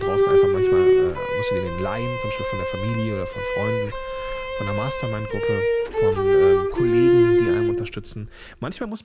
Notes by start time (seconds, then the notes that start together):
0.00 G4
0.54 F#4
1.14 B4
1.66 C5
3.32 B4
3.91 C5
5.30 A#4
5.93 A4
6.15 G4
6.75 F4